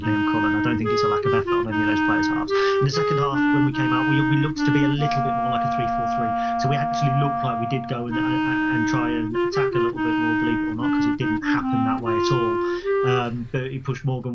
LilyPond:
\new Staff \with { instrumentName = "clarinet" } { \time 4/4 \tempo 4 = 145 dis'2 gis'4 g'8 f'8 | dis'2 g'4 gis'4 | d'4 dis'2 d'4 | ais1~ |
ais2.~ ais8 dis'8~ | dis'2~ dis'8 f'8 g'8 f'8 | dis'2 d'4 dis'8 d'8 | c'4 f'2 g'4 | }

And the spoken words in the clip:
Mhm. Liam Cullen. I don't think it's a lack of effort on any of those players' halves. In the second half, when we came out, we, we looked to be a little bit more like a 3 4 3. So we actually looked like we did go and, and, and try and attack a little bit more, believe it or not, because it didn't happen that way at all. Um, but he pushed Morgan